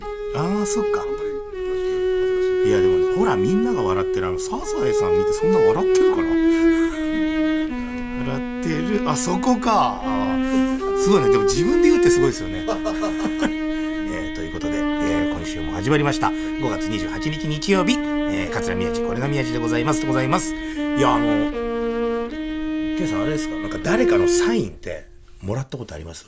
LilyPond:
\new Staff \with { instrumentName = "viola" } { \time 4/4 \tempo 4 = 78 gis'2 fis'2~ | fis'2 gis'4 a'8 fis'8 | e'4 dis'4 b2~ | b4 c'4 g'4 f'4 |
dis'2. d'4 | dis'2. d'4 | ais4 dis'2 d'4 | ais4 dis'2 f'4 | }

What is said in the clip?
ああ、そっかあん。まり詳しく言われると恥ずかしいんで。いや、でもね、ほら、みんなが笑ってる。あの、サザエさん見てそんな笑ってるかな？笑ってる。あ、そこか。すごいね。でも自分で言うってすごいですよね。えーということで、えー今週も始まりました。5月28日日曜日、えー、桂宮治、これが宮治でございます。とございます。いや、あの、ケンさんあれですか？なんか誰かのサインって、もらったことあります？